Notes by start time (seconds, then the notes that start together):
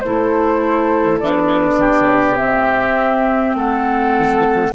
0.00 A3 E4 A4 C5
1.19 B3 D4 D5
1.79 G4
2.35 C4 E5
3.54 A3 A4 F#5